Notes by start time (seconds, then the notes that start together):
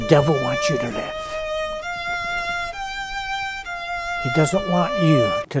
0.00 D5
0.91 D#5
1.82 F5
2.73 G5
3.64 F5
4.52 D5